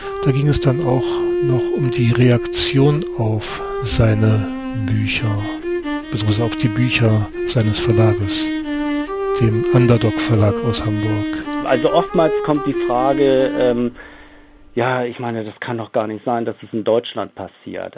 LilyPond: \new Staff \with { instrumentName = "viola" } { \time 4/4 \tempo 4 = 139 g'4 f'2.~ | f'1 | g'4 c'2. | d'8 dis'8 f'8 d'8 dis'2~ |
dis'4 f'8 dis'8 f'4 dis'4 | d'4 g'4 f'4 dis'4 | ais4 dis'4. d'8 dis'8 g'8 | gis'4 g'8 f'8 dis'4 d'4 | }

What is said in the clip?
Da ging es dann auch noch um die Reaktion auf seine Bücher, beziehungsweise auf die Bücher seines Verlages, dem Underdog Verlag aus Hamburg. Also oftmals kommt die Frage, ähm, ja, ich meine, das kann doch gar nicht sein, dass es in Deutschland passiert.